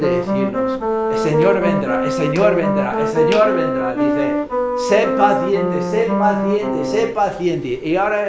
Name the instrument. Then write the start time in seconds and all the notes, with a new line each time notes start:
bassoon
0.00 F3
0.25 G3
0.52 C4
0.79 A3
1.31 A#3
1.60 G3
1.84 C4
2.37 F3
2.61 G3
2.91 A3
3.13 A#3
3.42 C4
3.94 D4
4.49 B3
5.01 C4
5.52 F3
6.06 G3
6.59 C3